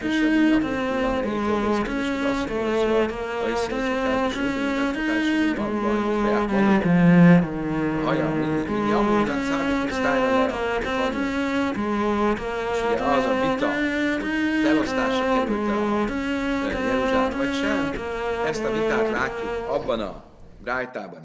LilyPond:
\new Staff \with { instrumentName = "cello" } { \time 4/4 \tempo 4 = 97 dis'4 c'4 gis4 cis'4 | a4 ais4 c'4 cis'4 | dis'4 gis4. g8 f4 | dis2 gis4 cis'4 |
c'4 ais8 c'8 cis'4 gis4 | ais4 c'4 d'4 dis'4 | c'4 gis4 cis'4 c'4 | cis'4 ais4 a4 ais4 | }